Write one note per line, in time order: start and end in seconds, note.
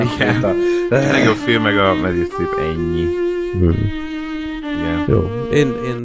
0.03 0.21 D4
0.21 0.44 D#4
0.44 0.91 F4
0.93 1.38 D#4
1.38 1.83 D4
1.83 2.06 D#4
2.07 2.30 F4
2.30 2.75 G4
2.75 3.67 F4
3.71 4.62 D#4
4.62 5.08 D4
5.08 5.99 A#3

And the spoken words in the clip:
a Igen. A legjobb film meg a Meryl Streep, ennyi. Hmm. Igen. Jó. Én, én